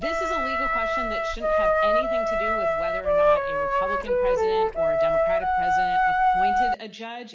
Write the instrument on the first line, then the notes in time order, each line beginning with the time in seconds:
flute
0.01 E5
1.40 D#5
2.02 E5
3.04 D5
3.35 C#5
4.06 B4
4.36 A4
4.74 E5
5.40 F#5